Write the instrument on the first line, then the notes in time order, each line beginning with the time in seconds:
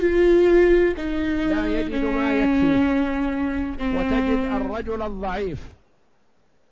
viola
0.00 F4
0.97 D#4
1.90 C#4
3.78 C4